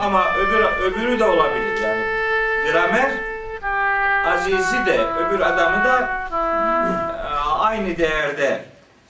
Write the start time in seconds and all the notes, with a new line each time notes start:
0.00 D5
0.91 A4
3.61 G4
4.50 F#4
4.95 E4
5.41 F#4
6.29 E4